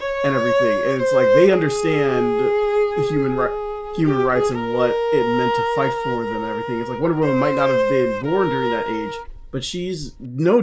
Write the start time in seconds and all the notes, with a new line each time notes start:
0.00 C#5
0.99 C5
1.49 G#4
4.05 G4
4.33 G#4
4.54 A#4
7.21 C5
8.23 A#4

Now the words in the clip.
and everything. And it's like they understand human right human rights and what it meant to fight for them and everything. It's like Wonder Woman might not have been born during that age, but she's no